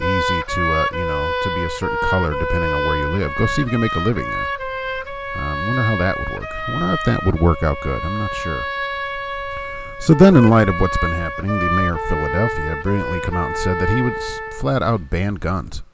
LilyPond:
\new Staff \with { instrumentName = "oboe" } { \time 4/4 \tempo 4 = 131 b'4 cis''4 b'2 | ais'4 b'2 cis''4 | dis''4 cis''4 c''4 cis''4~ | cis''2 dis''2 |
cis''1~ | cis''2 a'8 b'8 cis''4~ | cis''4 d''4 a'2 | b'4 a'2. | }